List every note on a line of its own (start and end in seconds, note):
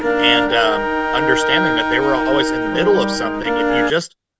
0.00 0.49 A#3
0.00 0.50 D4
0.00 3.66 A#4
0.00 0.47 F5
0.47 2.69 D#3
0.47 3.43 D#4
0.47 3.39 G5
2.71 2.93 F3
2.93 3.17 G3
3.17 3.42 G#3
3.43 3.90 A#3
3.43 3.90 D4
3.43 3.90 F5
3.68 3.90 G#4